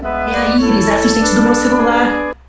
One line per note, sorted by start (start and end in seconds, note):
0.00 0.59 G#3
0.00 0.58 B3
0.00 0.60 B4
0.00 0.30 E5
0.31 0.57 D5
0.57 1.18 A3
0.57 1.17 E4
0.57 1.76 A4
0.57 1.15 C#5
1.17 2.33 B3
1.17 2.33 D4
1.17 2.33 D5
1.76 2.33 G#4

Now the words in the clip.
É a Iris, a assistente do meu celular.